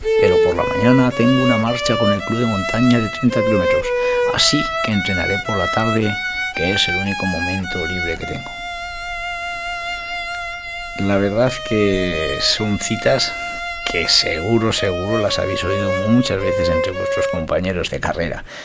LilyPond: \new Staff \with { instrumentName = "violin" } { \time 4/4 \tempo 4 = 110 a'4 b'4 cis''4 d''4 | e''2 c''4 b'4 | e''4 fis''4 e''4 fis''4 | g''4 gis''4 fis''4 f''4~ |
f''1~ | f''4 dis''2 f''4~ | f''2. dis''4 | cis''2 c''4 cis''4 | }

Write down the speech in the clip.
pero por la mañana tengo una marcha con el club de montaña de 30 kilómetros, así que entrenaré por la tarde, que es el único momento libre que tengo. La verdad que son citas que seguro, seguro las habéis oído muchas veces entre vuestros compañeros de carrera.